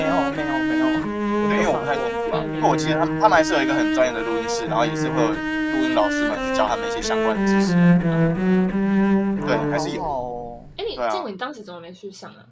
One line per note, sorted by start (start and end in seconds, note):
0.00 0.33 C#4
0.35 1.02 D#4
1.03 1.67 G#3
1.67 2.33 A#3
2.33 3.33 D#3
3.36 4.01 D#4
4.01 4.66 A#3
4.66 5.33 D#3
5.33 6.00 D#4
6.00 6.33 D4
6.34 6.67 C4
6.68 7.02 A#3
7.02 7.35 A3
7.35 7.67 G3
7.67 8.00 F3
8.02 8.35 E3
8.35 8.69 F#3
8.71 9.36 G3
9.36 10.03 D3